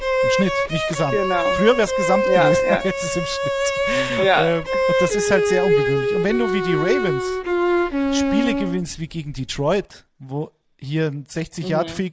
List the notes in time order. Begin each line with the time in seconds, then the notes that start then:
0.00 C5
0.44 C#5
0.69 D#5
0.94 C#5
1.86 C5
2.78 C#5
4.65 C5
5.09 G#4
6.28 F#4
7.45 F4
7.91 C#4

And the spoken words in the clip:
Im Schnitt, nicht gesamt. Genau. Früher wäre es gesamt ja, gewesen, ja. jetzt ist es im Schnitt. Ja. Äh, und das ist halt sehr ungewöhnlich. Und wenn du wie die Ravens Spiele gewinnst wie gegen Detroit, wo hier ein 60 Yard mhm.